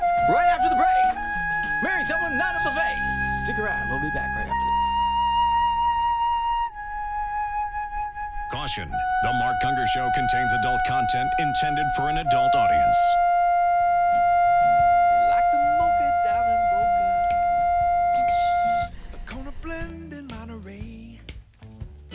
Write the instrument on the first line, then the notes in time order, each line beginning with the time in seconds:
flute
0.00 F5
0.56 F#5
1.15 G#5
4.48 A#5
6.69 G#5
8.90 F#5
12.24 F5